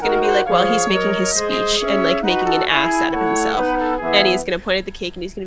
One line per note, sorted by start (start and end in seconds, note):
0.00 0.46 D#3
0.00 0.46 F#4
0.00 0.21 A#4
0.00 0.44 F#5
0.21 0.43 C5
0.45 0.87 F3
0.45 0.91 G#4
0.45 1.34 C#5
0.45 0.89 F5
0.87 1.32 F#3
0.87 1.35 A#4
0.87 1.78 D#5
1.34 1.78 G#3
1.34 2.24 G#4
1.34 1.79 C5
1.79 2.20 C#4
1.79 2.23 C#5
1.79 2.22 E5
2.20 2.65 D#4
2.20 2.69 F#4
2.20 2.44 B4
2.20 2.67 F#5
2.44 2.67 A4
2.67 3.54 E4
2.67 3.14 E4
2.67 3.11 G#4
2.67 3.11 G#5
3.11 3.56 A3
3.11 3.55 C#5
3.11 4.00 F#5
3.54 4.00 B3
3.54 3.98 D#4
3.54 3.77 B4
3.79 3.97 A4
3.97 4.46 E3
3.97 4.45 B3
3.97 4.41 G#4
3.97 4.45 E5